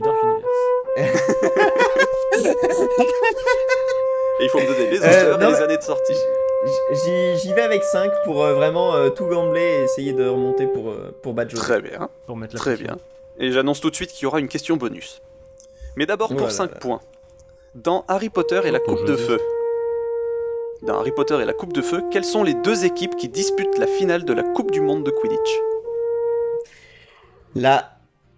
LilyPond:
\new Staff \with { instrumentName = "horn" } { \time 4/4 \tempo 4 = 72 a'8 b'8 c''2 b'4 | c''2 d''4 c''4~ | c''4 d''4 c''8 b'8 c''4 | g'4 c''2.~ |
c''1~ | c''2 ais'2~ | ais'4 a'4 f'2 | g'4 f'8 g'8 a'4 ais'4 | }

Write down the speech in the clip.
Dark Universe? Et il faut me donner les Euh, auteurs non, et les mais- années de sortie. J'y j'y vais avec 5 pour euh, vraiment euh, tout gambler et essayer de remonter pour, euh, pour battre José. Très bien, pour mettre la très bien. Et j'annonce tout de suite qu'il y aura une question bonus. Mais d'abord pour Voilà. 5 points. Dans Harry Potter et la pour Coupe de. Feu. Dans Harry Potter et la Coupe de Feu, quelles sont les deux équipes qui disputent la finale de la Coupe du Monde de Quidditch? La.